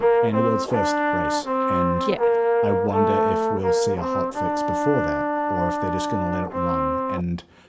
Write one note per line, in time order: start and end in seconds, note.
0.00 0.32 A#3
0.32 0.68 C4
0.74 1.44 D4
1.44 2.17 C4
2.18 2.90 A#3
2.90 3.61 A3
3.61 3.97 A#3
4.00 4.33 C4
4.33 6.50 D4
6.51 7.21 C4